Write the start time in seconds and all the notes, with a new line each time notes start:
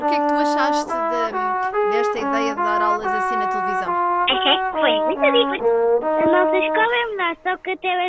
0.00 D4
0.89 E4
1.32 F#4
1.73 G#4
2.20 C#4
2.56 F4
3.03 F#4
3.86 F4
4.32 F#4
4.73 D#4
5.15 C#4
5.61 A#3
6.01 D#4